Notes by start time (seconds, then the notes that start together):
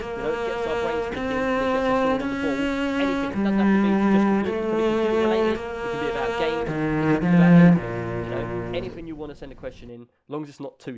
0.00 A#3
1.15 C4
2.20 C#4
3.34 G3
4.45 A3
5.55 A#3
6.67 D#3
7.21 F3
7.76 A#2